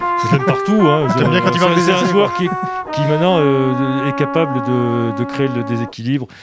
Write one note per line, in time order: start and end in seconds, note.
0.00 0.38 F4
0.38 0.79 G4
0.79 1.00 F4
1.02 1.22 E4
1.25 2.45 F4
2.45 2.86 F#4
2.87 3.27 D#4
3.27 5.92 C#4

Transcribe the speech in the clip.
je l'aime partout. Hein. C'est un joueur qui, qui maintenant euh, est capable de, de, créer le déséquilibre